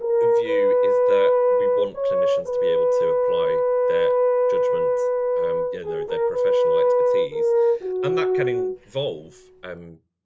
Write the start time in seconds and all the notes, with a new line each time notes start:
0.00 A#4
0.45 B4
1.94 C#5
2.45 B4
5.83 G#4
6.08 A#4
6.32 B4
7.31 A#4
7.80 F#4